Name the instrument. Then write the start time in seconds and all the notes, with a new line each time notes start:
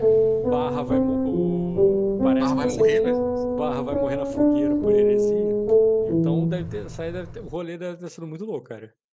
tuba
0.00 A3
0.44 B3
0.89 C4
1.32 F3
1.76 G3
2.19 C4
2.60 B3
2.77 A3
3.03 B3
3.91 C#4
4.37 D4
4.82 G#3
5.67 A3
6.08 E3